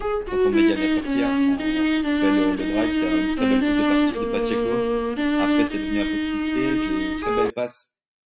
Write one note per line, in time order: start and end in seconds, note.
0.00 0.26 G#4
0.27 0.52 F#4
0.52 0.75 E4
0.75 1.01 D#4
1.05 1.57 C#4
1.59 2.03 D#4
2.03 2.55 D4
2.59 3.37 D#4
3.37 3.60 C4
3.60 4.12 D4
4.14 5.16 A#3
5.16 5.68 D4
5.70 7.22 D#4
7.22 7.48 G#4